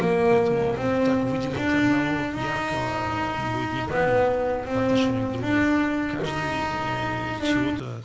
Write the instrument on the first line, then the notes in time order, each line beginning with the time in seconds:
double bass
0.00 A#3
0.76 C4
1.57 D4
2.33 D#4
3.89 B3
4.65 C4
5.42 D4
6.23 D#4
7.40 D4